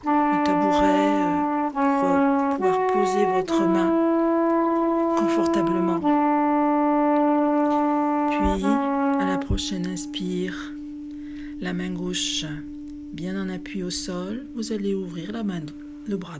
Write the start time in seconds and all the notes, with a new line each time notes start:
0.03 D4
1.72 C#4
2.58 F#4
3.44 E4
5.99 D4
8.58 C#4
9.43 D4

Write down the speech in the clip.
tabouret euh, pour euh, pouvoir poser votre main confortablement. Puis, à la prochaine inspire, la main gauche bien en appui au sol, vous allez ouvrir la main le bras